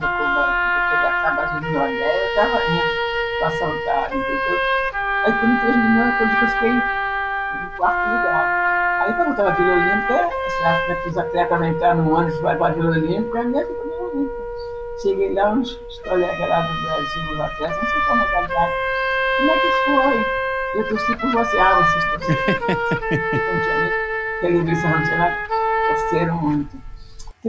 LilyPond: \new Staff \with { instrumentName = "oboe" } { \time 4/4 \tempo 4 = 73 f'2 ais'2~ | ais'4 c''4 g'2~ | g'4. f'2 g'8~ | g'8 c''4 ais'2~ ais'8~ |
ais'2.~ ais'8 dis''8~ | dis''4. d''4 c''4.~ | c''4. d''16 e''16 d''4 c''8 ais'8 | a'2 gis'4 a'4 | }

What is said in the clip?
do Cobra de Nolé, eu estava indo para saltar, entendeu? Aí quando terminou, eu que eu fiquei em quarto lugar. Aí quando eu estava na Vila Olímpica, né, os atletas entraram no ônibus para a Vila Olímpica, a minha Vila Olímpica. Cheguei lá, uns os colegas lá do Brasil, os atletas, não sei qual modalidade. Como é que foi? Eu torci por você. Ah, vocês torceram. então não tinha nem televisão, não tinha nada. Torceram muito. Que